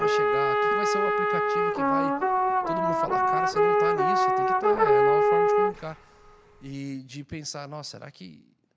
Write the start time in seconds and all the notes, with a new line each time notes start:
0.00 G#4
1.76 C#4
2.20 F#4
2.64 E4
3.09 F#4
3.54 G#4
3.97 F#4
4.62 G#4
4.78 A4
4.85 G#4